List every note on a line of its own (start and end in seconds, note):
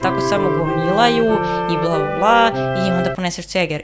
0.00 0.32 C3
0.00 0.62 E4
0.00 0.63 G4
0.00 1.24 C5
0.33 0.63 D3
0.63 1.26 E3
0.63 1.25 G4
0.63 1.89 C5
1.25 1.91 F3
1.25 1.88 A4
1.25 2.52 D5
1.88 2.51 G3
1.88 3.14 G4
1.88 2.51 B4
2.51 3.14 C3
2.51 3.15 C5
2.51 3.15 E5